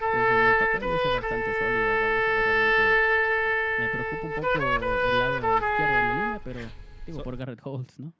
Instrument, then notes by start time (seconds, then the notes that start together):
oboe
0.00 A4
0.81 B4
1.22 A4
4.42 B4
4.59 C#5
4.81 B4
5.42 A4
5.60 G#4